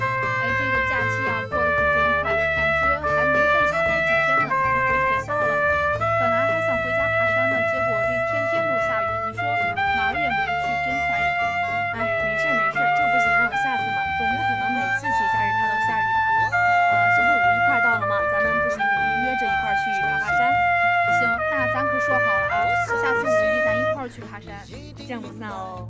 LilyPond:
\new Staff \with { instrumentName = "trumpet" } { \time 4/4 \tempo 4 = 80 c''2 d''4 e''4 | d''4 e''4 c''4 d''4 | e''1~ | e''8 f''8 g''8 f''16 g''16 f''2 |
e''4 f''4 g''2 | a''2 f''2 | d''4 g''2 f''4~ | f''8 dis''8 d''4 f''8 ais'8 dis''4 | }